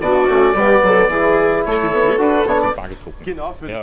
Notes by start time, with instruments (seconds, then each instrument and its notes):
0.00 bassoon B3, trombone D4, viola F#4, oboe D5
0.27 bassoon A3, trombone C#4
0.53 bassoon G3, trombone B3, viola G4
0.83 bassoon F#3, viola A4
1.08 bassoon E3, trombone E4, viola G#4
1.64 bassoon A3, viola A4, oboe C#5
1.91 bassoon B3
2.17 bassoon D4, trombone F#4, oboe B4
2.45 bassoon B3, trombone D4, oboe C#5
2.61 oboe D5